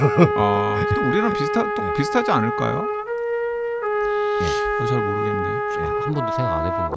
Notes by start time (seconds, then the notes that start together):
0.00 G#4
3.06 A#4
3.82 G#4
6.13 E4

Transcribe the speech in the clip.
아, 근데 우리랑 비슷하 또 네. 비슷하지 않을까요? 예. 어, 잘 모르겠네요. 저- 한 번도 생각 안 해본 거.